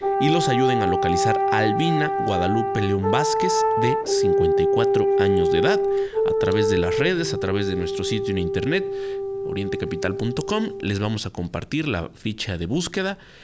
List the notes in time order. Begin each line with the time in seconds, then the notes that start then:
0.01 G4
3.02 A4
4.07 G4
6.12 A4
7.14 G4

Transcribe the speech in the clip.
y los ayuden a localizar a Albina Guadalupe León Vázquez de 54 años de edad a través de las redes, a través de nuestro sitio en internet orientecapital.com les vamos a compartir la ficha de búsqueda